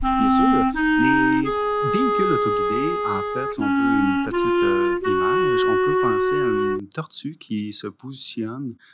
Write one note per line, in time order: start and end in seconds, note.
0.02 0.73 C4
0.73 1.42 D#4
1.42 3.56 G#4
3.57 4.29 C#4
4.30 5.01 F4
5.01 6.80 F#4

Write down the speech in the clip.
Bien sûr. Les Véhicule autoguidé, en fait, si on veut une petite euh, image, on peut penser à une tortue qui se positionne